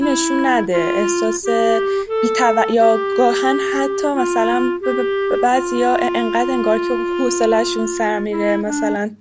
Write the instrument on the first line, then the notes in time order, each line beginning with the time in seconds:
clarinet
0.00 E4
0.70 F4
1.42 G4
2.06 A4
2.79 G4
4.13 F4
4.79 G4
5.51 F4
8.29 E4
8.64 D4